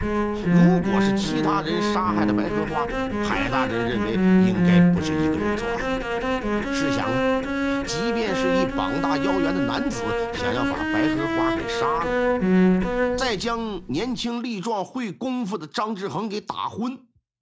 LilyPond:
\new Staff \with { instrumentName = "cello" } { \time 4/4 \tempo 4 = 145 gis4 f4 g4 dis4 | gis4 gis,4 gis8 ais8 c'8 gis8 | cis'8 c'8 ais8 gis8 fis4 f4 | dis4 gis8 ais8 c'8 ais8 c'8 gis8 |
cis'4 c'4 cis'4 ais4 | c'4 cis'2. | ais4 b8 cis'8 dis'4 e'4 | ais4 b4 fis4 b4 | }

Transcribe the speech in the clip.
如果是其他人杀害了白荷花，海大人认为应该不是一个人作案。试想啊。即便是一膀大腰圆的男子，想要把白荷花给杀了，再将年轻力壮会功夫的张志恒给打昏，